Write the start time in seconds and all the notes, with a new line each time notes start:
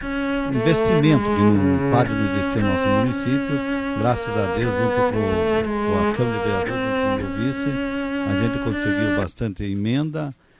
0.01 C#4
0.53 A3
1.03 G#3
1.55 C#3
2.07 C#4
2.60 C4
3.07 C#4
4.09 A#3
4.63 B3
5.13 A3
5.64 G#3
6.15 A#3
6.68 C4
7.21 C#4
8.72 D4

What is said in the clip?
investimento que não, quase não existia no nosso município. Graças a Deus, junto com, com a Câmara de Vereadores, junto com o meu vice, a gente conseguiu bastante emenda